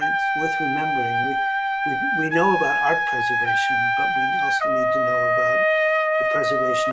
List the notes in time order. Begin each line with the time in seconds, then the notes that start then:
0.00 G5
2.30 G#5
3.46 G5
4.60 D#5